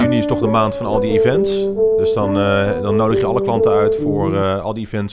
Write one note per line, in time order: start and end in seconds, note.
0.00 0.43 D4
0.43 0.87 C#4
0.91 1.09 B3
1.09 1.31 A3
1.32 1.75 G3
1.75 2.19 A3
2.22 2.43 D4
2.43 2.64 C#4
2.64 2.86 B3
2.86 3.08 A3
3.09 3.53 G3
3.55 3.98 A3
3.98 4.19 D3
4.19 4.41 E3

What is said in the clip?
juni is toch de maand van al die events. Dus dan, eh, dan nodig je alle klanten uit voor eh, al die events.